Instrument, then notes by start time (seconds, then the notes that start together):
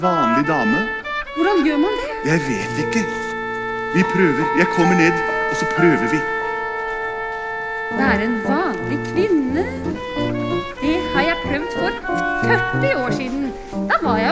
oboe
0.02 E4
0.42 A4
1.03 D5
1.25 C#5
1.66 B4
2.08 A4
9.93 B4
10.33 C#5
10.76 B4
11.59 A#4
12.02 F#4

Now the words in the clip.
vanlig dame. Hvordan gjør man det? Jeg vet ikke. Vi prøver. Jeg kommer ned, og så prøver vi. Være en vanlig kvinne. Det har jeg prøvd for 40 år siden. Da var jeg